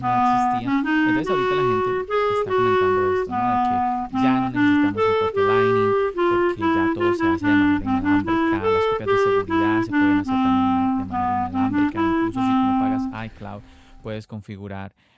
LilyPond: \new Staff \with { instrumentName = "clarinet" } { \time 4/4 \tempo 4 = 146 b4. cis'8 dis'4 fis'4~ | fis'4 gis'4 fis'2 | b2 c'4 d'4 | a'4 g'2 f'4 |
e'4 f'8 e'8 d'4 c'8 d'8 | e'4 a'4 g'4 e'4 | d'4 c'2 b4 | c'8 d'8 e'4 c'2 | }